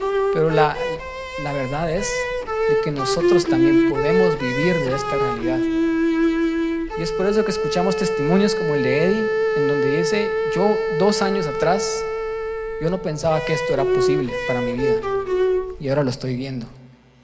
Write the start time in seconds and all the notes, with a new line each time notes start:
0.00 G4
0.49 A4
0.74 B4
0.99 C5
1.96 B4
2.45 A4
2.98 G4
3.20 F4
3.45 E4
3.94 A4
4.39 B4
4.90 G#4
5.41 E4
6.89 A4
13.30 B4
13.75 F#4
14.27 B4
14.77 A4
15.02 G4
15.25 F#4